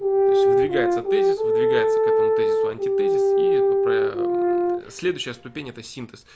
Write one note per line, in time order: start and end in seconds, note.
0.00 0.68 G4
0.68 1.03 F4
1.04 1.36 G4
1.36 2.74 A4
2.78 4.13 G4
4.13 4.82 F4